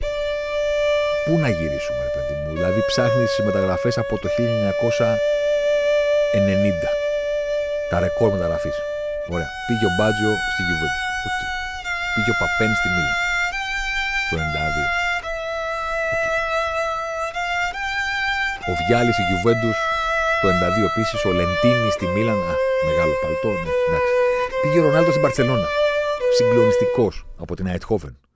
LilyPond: \new Staff \with { instrumentName = "violin" } { \time 4/4 \tempo 4 = 71 d''2. cis''4~ | cis''4 d''2.~ | d''2. fis''4~ | fis''2 f''2 |
g''4 f''4 e''2~ | e''8 f''8 g''4 f''4 e''4~ | e''4 d''4 c''2 | b'4 c''4 d''4 b'4 | }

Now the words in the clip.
Πού να γυρίσουμε, ρε παιδί μου; Δηλαδή, ψάχνεις τις μεταγραφές από το 1990. Τα ρεκόρ μεταγραφής. Ωραία. Πήγε ο Μπάτζιο στη Γιουβέντους. OK. Okay. Πήγε ο Παπέν στη Μίλαν. Το 92. OK. Okay. Ο Βιάλι στη Γιουβέντους το 92 επίσης, ο Λεντίνι στη Μίλαν. Α, μεγάλο παλτό, ναι, εντάξει. Πήγε ο Ρονάλντο στην Μπαρσελόνα. Συγκλονιστικός από την Αιτχόβεν.